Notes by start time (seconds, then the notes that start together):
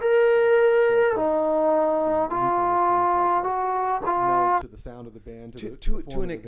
0.00 A#4
1.16 D#4
2.29 F4
3.43 F#4
4.05 F4